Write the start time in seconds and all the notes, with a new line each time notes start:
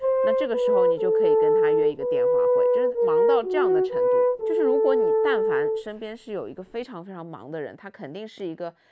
0.00 C5
0.51 B4
0.96 A4
1.98 B4
2.94 A#4
3.43 F#4
3.89 B4
4.39 A4